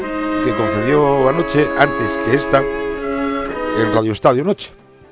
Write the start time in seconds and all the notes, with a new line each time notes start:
0.00 G#3 D#4 C5 D#5
0.49 E4
0.75 F#4
0.98 C#3 E4 G#4 C#5
2.97 C#4 E5
3.48 B3 D#4 D#5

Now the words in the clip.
que concedió anoche, antes que esta, en Radio Estadio Noche,